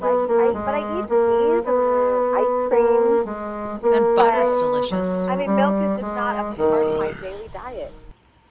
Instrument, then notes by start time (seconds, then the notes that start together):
bassoon
0.00 B3
0.27 A#3
0.52 G#3
1.08 A#3
1.64 B3
2.70 A#3
3.24 G#3
3.82 A#3
4.32 B3
4.90 F#3
5.45 G3
6.00 G#3
6.57 D#3